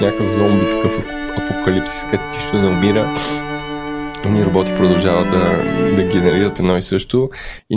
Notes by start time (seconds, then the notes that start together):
0.00 A3 E4 A4 C#5
1.03 D4 F#5
2.04 D3
4.29 E3
4.57 F#3 D5
5.05 G3 B4 E5
5.55 A3 C#4 A4
6.08 D3 A3 F#5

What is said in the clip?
някакъв зомби, такъв апокалипсис, където нищо не умира едни роботи продължават да, да генерират едно и също и